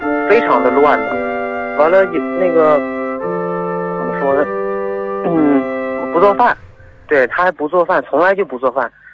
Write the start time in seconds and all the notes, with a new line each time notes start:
0.00 D4 A4 D5 F5
0.51 C4
1.09 B3 G4
2.13 C4 C5 E5
3.19 F3 A4 D5
4.29 G3 G4 B4
5.34 C4 C5 E5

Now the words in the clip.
非常的乱呢。完了有那个怎么说呢？嗯，不做饭，对他还不做饭，从来就不做饭。